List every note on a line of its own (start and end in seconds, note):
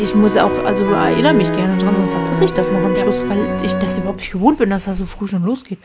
0.00 0.83 B2
0.00 0.84 D#4
0.00 0.85 F#4
0.00 1.68 B4
0.85 1.65 E3
0.85 1.27 E4
0.85 1.68 G#4
1.27 1.68 D#4
1.65 2.07 F#3
1.65 2.51 C#4
1.65 4.20 F#4
1.65 2.51 A#4
2.11 2.53 E3
2.51 2.95 D#3
2.51 4.19 B3
2.51 3.33 B4
2.95 3.35 B2
3.33 4.18 F#2
3.33 4.16 C#5